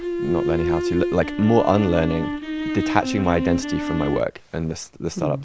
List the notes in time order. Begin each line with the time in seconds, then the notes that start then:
0.00 F4
1.21 D4
2.42 D#4
3.01 C4
3.61 D4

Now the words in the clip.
not learning how to like more unlearning detaching my identity from my work and the, the startup mm.